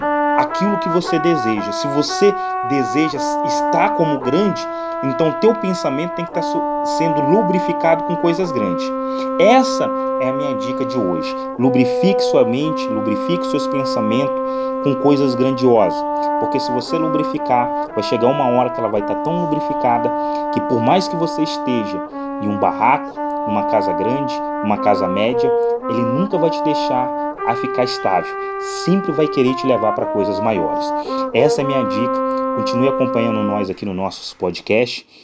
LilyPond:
\new Staff \with { instrumentName = "trombone" } { \time 4/4 \tempo 4 = 57 d'8 e'8 fis'8 e'8 fis'4 d'4 | e'2 d'2 | c'2. b4 | c'2. d'4 |
c'8 d'8 e'4 d'2~ | d'4 cis'4 d'4. c'8 | ais8 c'8 d'4 g'2 | f'8 dis'8 d'8 c'16 ais16 c'2 | }